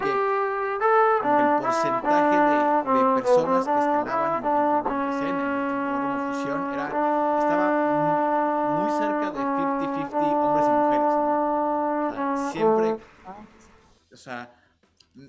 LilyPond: \new Staff \with { instrumentName = "trombone" } { \time 4/4 \tempo 4 = 148 g'2 a'4 d'4 | e'4 d'2 c'4 | b8 c'8 d'4 e'4 d'4 | cis'1~ |
cis'4 d'2.~ | d'2. cis'4~ | cis'4 d'2.~ | d'2 cis'4 a4 | }